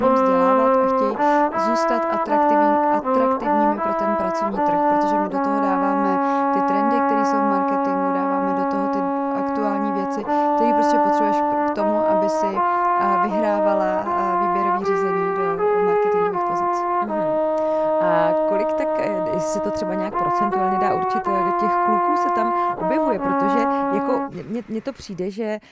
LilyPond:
\new Staff \with { instrumentName = "trombone" } { \time 4/4 \tempo 4 = 79 c'4. d'8 e'4 d'4 | c'8 d'8 e'4 d'4 cis'4~ | cis'1~ | cis'4. d'2 dis'8~ |
dis'8 f'4 dis'4 f'4 g'8~ | g'8 gis'4 f'4 dis'4.~ | dis'2~ dis'8 f'8 fis'4 | f'2 dis'8 cis'4. | }